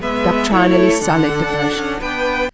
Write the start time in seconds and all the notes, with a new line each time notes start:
0.00 G#3 B3 B4 E5
0.51 A3 E4 A4 C#5
0.99 D3 D4 F#5
1.49 D4
1.75 C#4
1.99 B3 B4 G5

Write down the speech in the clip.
doctrinally solid devotion.